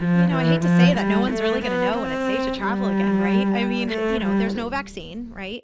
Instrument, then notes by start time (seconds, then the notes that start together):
cello
0.00 F3
0.30 E3
0.60 F3
0.94 G3
1.30 A3
1.62 B3
1.93 C4
2.57 G3
3.87 A3
4.21 G3